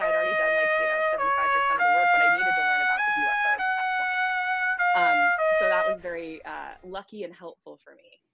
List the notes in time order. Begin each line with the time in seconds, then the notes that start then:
0.00 D#5
1.18 C#5
1.78 F5
2.38 F#5
2.97 G#5
3.58 F#5
4.78 F5
5.38 D#5